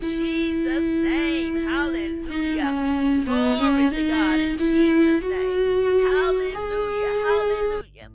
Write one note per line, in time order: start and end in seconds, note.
0.02 2.29 E4
2.29 2.60 D#4
2.60 3.25 C#4
3.26 3.59 B3
3.59 3.91 C#4
3.91 4.57 D#4
4.59 5.21 E4
5.21 6.52 F#4
6.54 7.81 G#4